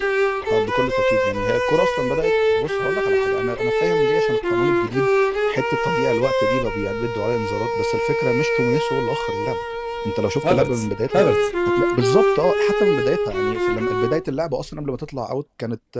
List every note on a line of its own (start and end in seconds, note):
0.00 0.43 G4
0.45 0.67 A4
0.67 0.89 B4
0.89 1.33 C5
1.33 2.20 B4
2.20 2.65 A4
2.67 3.56 G4
3.58 4.43 A4
4.43 4.87 F4
4.93 5.34 G4
5.34 5.55 G#4
5.55 6.21 A#4
6.21 6.64 C5
6.64 11.08 A#4
11.10 11.53 G#4
11.53 11.98 F4
12.00 12.41 G4
12.41 13.30 G#4
13.33 13.55 F#4
13.55 13.77 F4
13.80 14.24 F#4